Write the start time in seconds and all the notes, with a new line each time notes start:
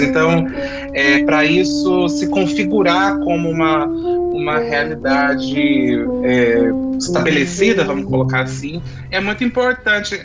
0.00 C4
0.53 C#4
1.02 D4
3.54 E4
4.03 F4
4.50 A#3
5.04 C4
5.54 D4
6.04 B3
6.54 C4
7.07 F3
7.56 G3
8.08 C3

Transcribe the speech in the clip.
Então, é, para isso se configurar como uma, uma realidade é, estabelecida, vamos colocar assim, é muito importante.